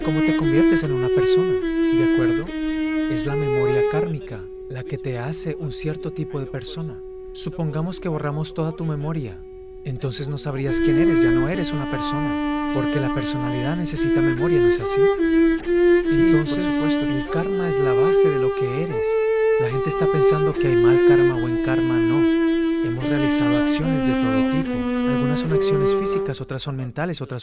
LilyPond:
\new Staff \with { instrumentName = "viola" } { \time 4/4 \tempo 4 = 73 dis'8 e'8 fis'4 e'4 dis'4 | gis'4 fis'2.~ | fis'1~ | fis'4 e'4 d'2~ |
d'4 e'8 f'8 g'8 e'8 f'8 e'8 | d'4 g'2 a'4 | g'4 f'4 e'2 | d'4 c'4 b4 g4 | }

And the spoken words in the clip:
como te conviertes en una persona. ¿De acuerdo? Es la memoria kármica la que te hace un cierto tipo de persona. Supongamos que borramos toda tu memoria. Entonces no sabrías quién eres, ya no eres una persona. Porque la personalidad necesita memoria, ¿no es así? Entonces, el karma es la base de lo que eres. La gente está pensando que hay mal karma o buen karma, no. Hemos realizado acciones de todo tipo. Algunas son acciones físicas, otras son mentales, otras